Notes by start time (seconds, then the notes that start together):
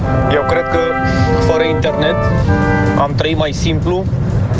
0.00 C4 G4 E5
1.24 A#3
1.82 F#3 A3 A4 D5
2.30 C5
2.43 G3 D4 G4 A#4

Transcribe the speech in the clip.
Eu cred că fără internet am trăit mai simplu